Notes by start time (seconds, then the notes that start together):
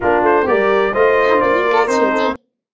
0.00 A#3 D4 F4 A#4
0.21 A3 C5
0.46 G3 G4 A#4 D5
0.92 A3 F4 C5 D#5
1.40 A#3 D5
1.65 A#4
1.87 C4 D#4 C5
2.11 A4